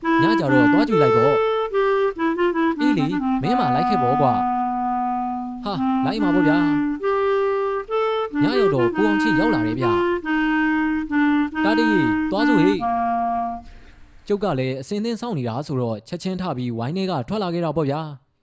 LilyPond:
\new Staff \with { instrumentName = "clarinet" } { \time 4/4 \tempo 4 = 141 e'4 d'4 a'2 | g'4 e'8 f'8 e'8 d'8 c'16 d'16 c'8 | b1~ | b4. c'4 d'4.~ |
d'8 g'2 a'4 d'8 | g'8 f'8 dis'2 f'4 | dis'2 d'4 dis'4~ | dis'4 d'4 ais2 | }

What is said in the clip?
ညကြတော့သွားကြွေလိုက်ပေါ့အေးလေမင်းမလိုက်ခဲ့ပေါ့ကွာဟာလိုက်မှာပေါ့ဗျာညရောက်တော့ကိုအောင်ချစ်ရောက်လာတယ်ဗျတာတီသွားစို့ဟေ့ကျုပ်ကလည်းအစင်းသင်းစောင့်နေတာဆိုတော့ချက်ချင်းထပြီးဝိုင်းထဲကထွက်လာခဲ့တာပေါ့ဗျာ